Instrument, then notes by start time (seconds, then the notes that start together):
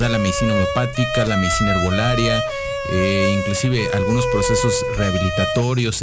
violin
0.02 C#5
0.94 D#5
1.28 E5
1.89 D#5
2.49 C#5
3.77 B4
4.97 D#5